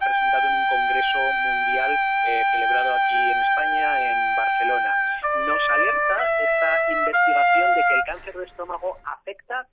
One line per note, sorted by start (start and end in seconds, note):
0.00 5.22 G5
5.22 6.17 D5
6.18 7.12 E5
7.12 8.07 F5